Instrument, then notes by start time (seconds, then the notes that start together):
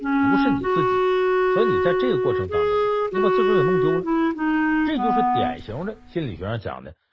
clarinet
0.00 C#4
0.60 F#4
2.48 G#4
3.11 F#4
4.02 E4
4.34 D#4
4.93 B3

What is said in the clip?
不是你自己。所以你在这个过程当中你把自个儿给弄丢了，这就是典型的心理学上讲的